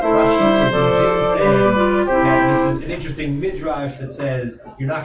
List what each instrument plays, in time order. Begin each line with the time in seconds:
0.00 bassoon A3, clarinet E4, oboe C5, flute E5
0.38 bassoon G3
0.70 bassoon F3, clarinet A4, flute D5
1.37 bassoon G3, clarinet G4, oboe B4
1.75 clarinet F4
2.05 bassoon C3, clarinet E4, oboe G4, flute C5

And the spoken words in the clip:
Rashi is legit in saying that this is an interesting midrash that says you're not